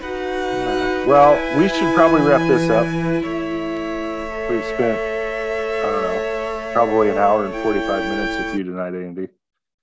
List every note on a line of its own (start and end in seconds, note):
0.00 1.08 D#4
0.00 1.07 F#4
0.00 3.21 B4
0.00 1.08 F#5
1.07 4.28 E4
1.07 2.15 E4
1.07 3.23 G#5
2.15 3.22 E3
3.22 8.58 A3
3.22 8.58 C#5
3.22 7.51 E5
4.30 7.51 A4
7.51 8.58 E4
7.51 8.58 G5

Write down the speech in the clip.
All right. Well, we should probably wrap this up. We've spent, I don't know, probably an hour and 45 minutes with you tonight, Andy.